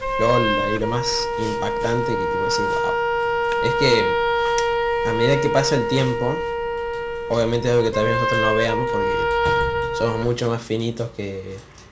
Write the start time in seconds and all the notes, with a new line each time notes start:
0.00 C5
0.81 A#4
7.92 C5
8.67 A#4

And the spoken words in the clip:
LOL, ahí lo más impactante que tipo decir, wow, es que a medida que pasa el tiempo, obviamente algo que también nosotros no veamos porque somos mucho más finitos que,